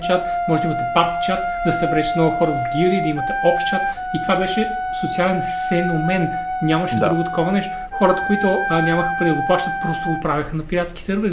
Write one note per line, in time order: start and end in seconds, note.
0.00 3.15 F5
3.15 3.94 G5
3.94 7.89 F#5
7.90 10.27 G5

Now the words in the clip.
чат, може да имате парти чат, да събереш много хора в гилди, да имате общ чат. И това беше социален феномен. Нямаше Да. друго такова нещо. Хората, които а, нямаха пари да го плащат, просто го правеха на пиратски сервери,